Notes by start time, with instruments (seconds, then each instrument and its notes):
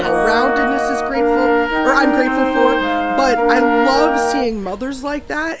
0.00 bassoon D#3, clarinet A#3, oboe F#4, flute D#5
1.11 bassoon A#3, clarinet D4, oboe A#4, flute F5
1.69 bassoon D#4, clarinet D#4, flute G5
1.99 bassoon D4
2.25 bassoon C4, oboe C5
2.53 bassoon A#3
2.79 bassoon G#3, flute F5
3.34 bassoon A#3, clarinet D4, oboe A#4
3.91 bassoon D#3, clarinet A#3, flute G5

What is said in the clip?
well-roundedness is grateful or i'm grateful for but i love seeing mothers like that.